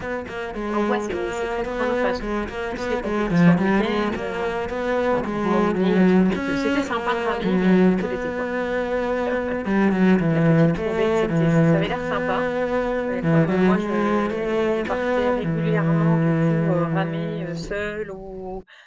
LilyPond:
\new Staff \with { instrumentName = "cello" } { \time 4/4 \tempo 4 = 109 b8 ais8 gis4 ais4 b4 | gis8 ais8 b8 gis8 f8 g8 gis8 ais8~ | ais8 b4 gis4 fis4 cis'8~ | cis'8 ais4 fis4 b4.~ |
b4. g8 fis8 e4 a8~ | a8 e4 b2~ b8 | e8 fis8 gis4 a4 b4 | e1 | }